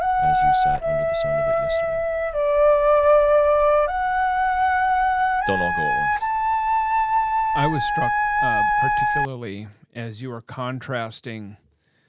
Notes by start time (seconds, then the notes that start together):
0.00 F#5
0.80 E5
2.33 D5
3.87 F#5
5.41 G#5
6.20 A5
7.72 G#5